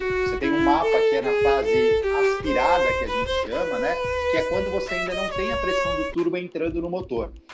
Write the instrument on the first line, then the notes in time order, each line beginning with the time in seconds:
violin
0.00 F#4
0.42 E4
0.81 A4
1.23 G#4
1.64 A4
2.02 G4
2.45 C5
3.07 B4
3.26 C5
3.51 B4
4.88 E5
5.11 D#5
5.31 C#5